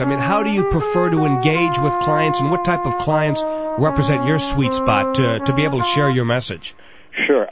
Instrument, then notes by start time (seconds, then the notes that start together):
trombone
0.00 C#4
0.57 G4
0.79 G#4
1.15 F#4
1.54 F4
3.07 D#4
3.83 C#4
4.60 C4
5.37 C#4
5.78 F4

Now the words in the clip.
I mean, how do you prefer to engage with clients, and what type of clients represent your sweet spot to to be able to share your message? Sure.